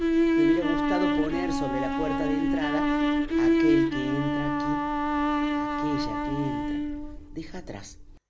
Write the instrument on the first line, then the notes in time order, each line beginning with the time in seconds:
viola
0.00 E4
0.61 D4
1.31 C#4
2.60 D4
3.30 E4
3.90 D4